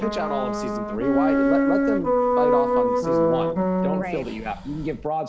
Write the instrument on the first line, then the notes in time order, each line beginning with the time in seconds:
bassoon
0.00 G#3
0.98 C#4
2.03 B3
3.01 E3
3.54 F#3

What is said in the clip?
pitch out all of season three. Why let, let them bite off on season one. Don't right. feel that you have you can give broad